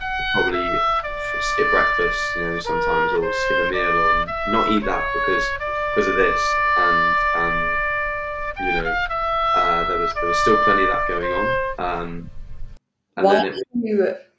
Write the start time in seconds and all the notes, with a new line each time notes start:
0.00 F#5
0.52 E5
1.03 D5
2.64 A#4
3.22 C5
3.73 D5
4.26 E5
4.81 C#5
5.59 D5
8.55 G5
8.84 F5
9.09 E5
10.15 D5
11.21 C5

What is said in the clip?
probably skip breakfast, you know, sometimes, or skip a meal, or not eat that because because of this. And um, you know, uh, there was there was still plenty of that going on. Um, why it, you?